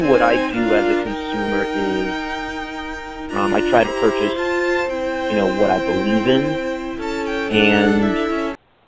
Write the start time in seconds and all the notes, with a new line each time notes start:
0.00 C4 D#4 C5 G#5
0.53 D4 F4 A#4 F5
1.05 D#4 G5
3.28 D4 F4 A#5
3.82 E4 G4 C5
4.36 F4 A5
4.87 C4 E4 G5
6.97 C#4 A4 A5
7.26 G5
7.50 D4 F#5
8.00 E4 E5
8.29 C#4